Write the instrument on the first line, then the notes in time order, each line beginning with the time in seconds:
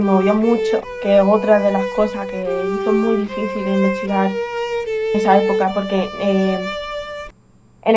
violin
0.00 G4
0.41 A4
0.83 B4
2.44 G4
3.28 C5
4.07 A#4
4.85 A4
5.66 D5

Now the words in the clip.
movió mucho, que es otra de las cosas que hizo muy difícil investigar en esa época, porque eh, en